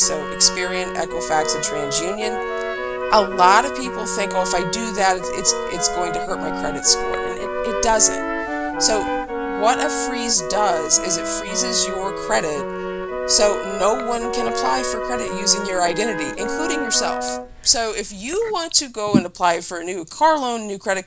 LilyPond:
<<
  \new Staff \with { instrumentName = "flute" } { \time 4/4 \tempo 4 = 110 cis''2 dis''4 e''4 | fis''8 e''8 dis''2 cis''4~ | cis''4. dis''4 f''4 fis''8~ | fis''4. d''4 e''4 fis''8 |
g''4 fis''2 dis''4 | e''4 dis''4 cis''2 | dis''4 e''4 fis''8 f''8 dis''4 | cis''4 b'4 cis''4 dis''4 | }
  \new Staff \with { instrumentName = "oboe" } { \time 4/4 ais'2 b'2 | cis''4. b'16 ais'16 b'4 ais'4~ | ais'4. b'2 ais'8~ | ais'8 cis''4 b'4 a'4. |
b'4 cis''2 b'4~ | b'2. ais'4 | b'2 cis''4. b'8 | ais'4 gis'4 fis'2 | }
  \new Staff \with { instrumentName = "clarinet" } { \time 4/4 fis'2. gis'4 | fis'1~ | fis'2~ fis'8 gis'4 cis'8~ | cis'8 fis'4. g'8 fis'8 e'8 d'8~ |
d'4 cis'2 fis'4 | e'4 fis'4 gis'4 fis'4~ | fis'4 gis'4 fis'2~ | fis'8. e'16 dis'4 cis'4 b4 | }
  \new Staff \with { instrumentName = "bassoon" } { \time 4/4 fis2 b8 ais8 gis4 | ais4 b4 b,4 fis4~ | fis4. b8 ais8 gis4 fis8~ | fis8 ais4 b4 cis'4 d'8 |
e8 b8 ais2 b4 | gis4 fis4 e4 fis4 | b8 ais8 gis4 ais4 b4 | fis4 gis4 ais4 b4 | }
>>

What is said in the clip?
So Experian, Equifax, and TransUnion. A lot of people think, oh, if I do that, it's it's, going to hurt my credit score, and it, it doesn't. So what a freeze does is it freezes your credit so no one can apply for credit using your identity, including yourself. So if you want to go and apply for a new car loan, new credit